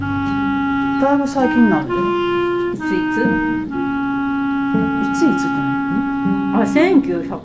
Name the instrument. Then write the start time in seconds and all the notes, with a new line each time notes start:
clarinet
0.00 C#4
1.38 D#4
1.86 F4
2.76 D#4
3.66 C#4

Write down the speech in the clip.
だいぶ最近になるで。いついつ？いついつって あ1900